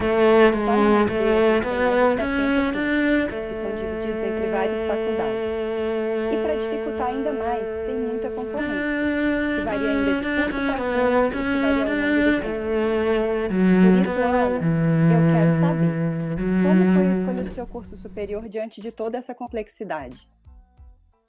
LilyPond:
\new Staff \with { instrumentName = "cello" } { \time 4/4 \tempo 4 = 110 a4 gis4 a4 b4 | cis'4 d'4 a2~ | a1~ | a2.~ a8. d'16~ |
d'4.~ d'16 cis'4 d'8 cis'8 b16~ | b8. cis'4 d'4 a4~ a16~ | a8. fis4 b4 e4~ e16~ | e2 fis2 | }